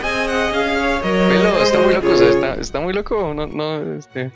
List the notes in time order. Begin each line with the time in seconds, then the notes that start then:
0.00 C4 G#4 D#5 G#5
0.27 F#5
0.51 C#4 F5
0.78 C#5
1.02 F#3 A#4 D#5
1.50 G#3 G#4 C5
1.72 F#4
1.99 C#3 F4 G#4 C#5